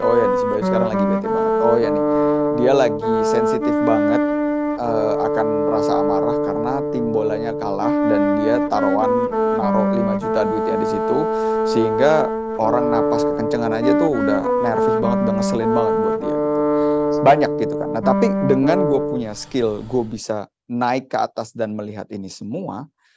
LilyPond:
\new Staff \with { instrumentName = "bassoon" } { \time 4/4 \tempo 4 = 100 b4 fis8 g8 a4 d4~ | d4 a4 d'2 | d1~ | d4 d'4. cis'8 b8 a8 |
g4 a2.~ | a4 d2 d'8 cis'8 | b8 a8 g4 a4 d4~ | d2 g4 d4 | }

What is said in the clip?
Oh ya nih, si Bayu sekarang lagi bete banget. Oh ya nih, dia lagi sensitif banget uh, akan rasa amarah karena tim bolanya kalah dan dia taruhan naruh 5 juta duitnya di situ sehingga orang napas kekencengan aja tuh udah nervous banget, udah ngeselin banget buat dia gitu. Banyak gitu kan. Nah tapi dengan gue punya skill, gue bisa naik ke atas dan melihat ini semua,